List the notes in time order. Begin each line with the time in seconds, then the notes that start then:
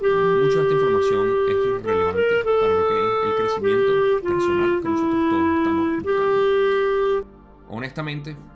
0.00 G4
1.83 A4
2.13 A#4
2.44 A4
3.61 G4
4.22 F4
4.82 E4
6.03 G4